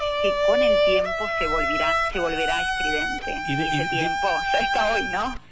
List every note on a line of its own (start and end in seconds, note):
0.00 1.05 D5
1.05 2.12 E5
2.13 3.20 F#5
3.21 5.36 G5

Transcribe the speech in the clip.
que con el tiempo se volverá, se volverá estridente. Y, ese tiempo ya está hoy, ¿no?